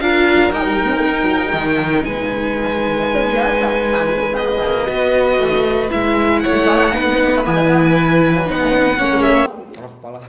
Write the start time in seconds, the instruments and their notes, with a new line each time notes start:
0.00 cello D4, viola F4, violin A#4 F5
0.51 cello D#4, viola D#4, violin G5
1.53 cello D#3
2.04 cello G#3, violin B4 G#5
4.36 viola G#4, violin D#5
4.62 cello A#3
4.86 cello B3, viola F#4
5.38 cello A3
5.89 cello G#3, viola E4, violin E5
6.39 cello A3, violin C#5 F#5
6.92 cello B3, viola D#4, violin B4
7.45 cello E3, viola E4, violin G#5
8.45 cello B3, viola D#4, violin F#5
8.97 cello A#3, viola C#4, violin C#5
9.22 violin E5